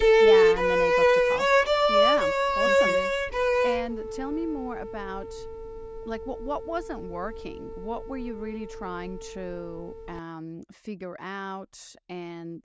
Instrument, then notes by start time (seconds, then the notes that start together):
violin
0.00 A4
0.56 B4
1.38 C#5
1.65 D5
2.19 C#5
3.32 B4
3.87 A4